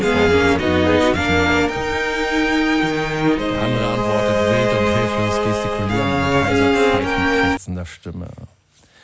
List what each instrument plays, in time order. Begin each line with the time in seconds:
0.00 cello G#3, viola B3, violin G#4 F5
0.30 cello A#3, viola C#4
0.58 cello B3, viola D#4, violin F#4 D#5
0.85 violin G#4
1.02 violin F#4
1.13 cello A#3, viola D4, violin A#4 F5
1.68 cello D#4, viola D#4, violin G5
2.82 cello D#3
3.37 cello G#3, violin C5 D#5
3.94 viola G#4
5.88 cello C#3, violin F5
5.94 violin C#5
6.46 cello C#4, viola C#4, violin G#4
6.74 cello C4
7.02 cello A#3, violin A#4 G5